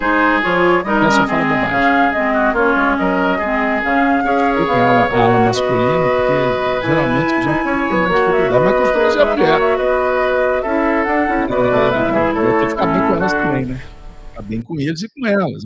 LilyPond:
<<
  \new Staff \with { instrumentName = "flute" } { \time 4/4 \tempo 4 = 141 c''4 cis''4 dis''2 | f''4 dis''4 cis''4 dis''4~ | dis''4 f''4.~ f''16 ais'16 f''4 | fis''4 dis''2. |
gis''2. fis''8 e''8 | dis''4. e''8 fis''8 e''8 dis''4~ | dis''4 e''4 fis''4 d''4 | e''4 cis''4 a'2 | }
  \new Staff \with { instrumentName = "oboe" } { \time 4/4 gis'2 ais'4 gis'4~ | gis'4. fis'8 f'4 ais'4 | gis'2 cis''2~ | cis''4 b'2.~ |
b'2 cis''2 | b'2 cis''4 b'4~ | b'4 a'2 b'4~ | b'8 gis'8 a'4 e'4 fis'4 | }
  \new Staff \with { instrumentName = "clarinet" } { \time 4/4 dis'4 f'4 dis'8 cis'8 c'4 | cis'4 c'4 cis'2 | c'4 cis'4 gis'2 | fis'1 |
e'2. fis'4~ | fis'4 gis'4 fis'2~ | fis'4 e'4 d'8 e'8 fis'4 | e'2 cis'4 d'4 | }
  \new Staff \with { instrumentName = "bassoon" } { \time 4/4 gis4 f4 g4 gis4 | cis4 gis4 ais8 gis8 fis4 | gis4 cis4 cis'4 b4 | ais4 b2. |
e4 e'8 dis'8 cis'8 b8 ais4 | b4 ais8 gis8 ais4 b4~ | b4 cis'4 d'8 cis'8 b8 a8 | gis8 e8 a4 a,4 d4 | }
>>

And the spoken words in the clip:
mulher só fala bobagem. Desculpem a ala, a ala masculina, porque geralmente os homens têm mais dificuldade, mas costuma ser a mulher. É, eu tenho que ficar bem com elas também, né? Ficar bem com eles e com elas.